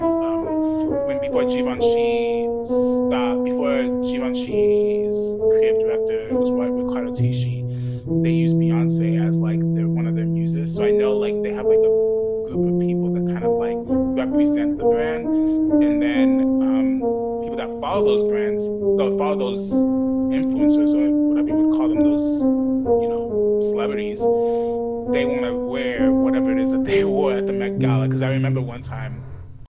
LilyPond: \new Staff \with { instrumentName = "tuba" } { \time 4/4 \tempo 4 = 67 e'8 dis'8 cis'8 b8 ais4 b4~ | b4 gis4 a4 b4 | b,4 e2. | gis4 a4 f4 ais8 c'8 |
d'8 ais8 dis'8 d'8 c'4 ais4 | gis4 g4 c'4 d'4 | dis'8 d'8 c'8 ais8 gis4 ais4 | b4 c'4 g4 c4 | }